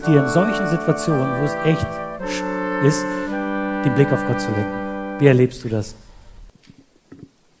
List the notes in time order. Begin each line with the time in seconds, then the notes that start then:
0.00 D3 A3 F#4 D5
1.08 E3 G4
2.18 F#3 D4 A4 C5
3.25 G3 G4 B4